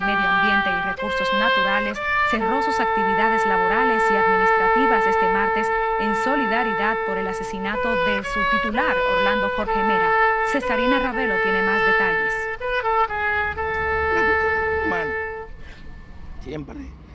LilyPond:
\new Staff \with { instrumentName = "oboe" } { \time 4/4 \tempo 4 = 124 g'2 c''2 | d''4 a'2.~ | a'1~ | a'1 |
b'4 cis''4 b'2 | a'2 b'4 a'4~ | a'2 b'8 a'8 gis'4 | a'1 | }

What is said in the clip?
Medio Ambiente y Recursos Naturales cerró sus actividades laborales y administrativas este martes en solidaridad por el asesinato de su titular, Orlando Jorge Mera. Cesarina Ravelo tiene más detalles. Una persona muy humana, siempre